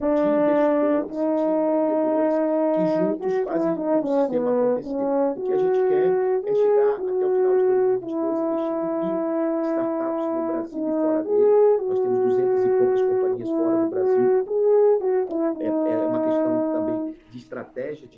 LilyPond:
\new Staff \with { instrumentName = "horn" } { \time 4/4 \tempo 4 = 112 d'2 dis'2~ | dis'2 fis'8 e'8 dis'8 cis'8 | b4 cis'4 fis'2 | gis'4 fis'2 e'4~ |
e'1 | dis'4 gis'4 fis'2~ | fis'4 e'4 fis'4 gis'4 | fis'8 e'8 dis'2. | }